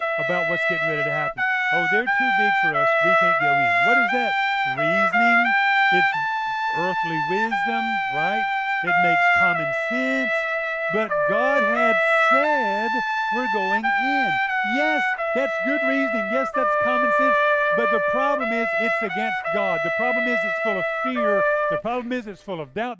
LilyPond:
\new Staff \with { instrumentName = "trumpet" } { \time 4/4 \tempo 4 = 88 e''2 fis''4 g''4 | e''4 f''4 g''4 e''8 f''8 | g''4 a''2 g''4~ | g''4 f''4 e''2~ |
e''16 d''4 e''4 a''4.~ a''16~ | a''16 g''4 fis''4 e''4.~ e''16~ | e''16 d''2~ d''8. e''4 | fis''8 e''2~ e''8 d''4 | }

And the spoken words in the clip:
about what's getting ready to happen. Oh, they're too big for us. We can't go in. What is that? Reasoning. It's earthly wisdom, right? It makes common sense. But God had said we're going in. Yes, that's good reasoning. Yes, that's common sense. But the problem is it's against God. The problem is it's full of fear. The problem is it's full of doubt.